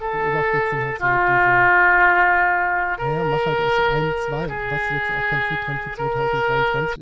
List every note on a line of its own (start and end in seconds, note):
0.00 1.00 A4
1.00 2.97 F4
2.97 4.47 A#4
4.49 5.97 G#4
5.97 6.96 A#4